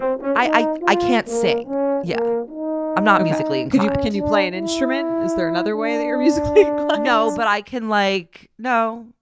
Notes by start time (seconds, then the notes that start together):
0.00 C4
0.20 C#4
0.42 D#4
0.81 F4
1.26 A#3
1.64 C#4
2.06 A#3
2.48 D#4
3.70 C#4
4.13 D4
4.51 E4
5.72 D4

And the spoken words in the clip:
I, I I can't sing. Yeah. I'm not Okay. musically Could inclined. you can you play an instrument? Is there another way that you're musically inclined? No, but I can like no.